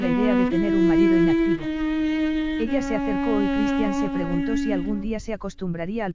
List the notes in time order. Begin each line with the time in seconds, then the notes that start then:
0.00 B3
0.51 E4
1.59 D#4
2.66 C#4